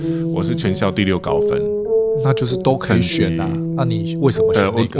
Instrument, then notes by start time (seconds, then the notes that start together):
tuba
0.00 E3
0.62 F#3
1.25 G#3
1.85 A3
2.48 F#3
3.10 E3
4.35 A3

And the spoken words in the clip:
我是全校第六高分，那就是都可以选啊。那你为什么选那个？